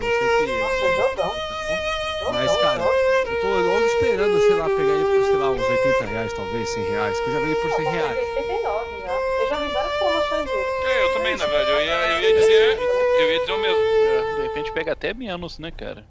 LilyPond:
\new Staff \with { instrumentName = "violin" } { \time 4/4 \tempo 4 = 129 ais'4 c''4. dis''4.~ | dis''4 d''4 c''4 ais'4~ | ais'4 gis'4 g'2 | c''4 ais'2.~ |
ais'2.~ ais'8 c''8~ | c''8 d''2 c''4.~ | c''8 d''4 e''8. a'4~ a'16 b'8~ | b'4 a'2. | }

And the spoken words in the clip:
Eu sei que. Nossa, jogão. Não. Jogão, Mas, cara, jogo. Eu tô logo esperando, sei lá, pegar ele por, sei lá, uns 80 reais, talvez, 100 reais. Que eu já vi ele por Não, 100 comprei de reais. 89 já. Eu já vi várias promoções dele. É, eu também, na verdade. Eu ia, eu ia dizer. Eu ia dizer o mesmo. É, de repente pega até menos, né, cara?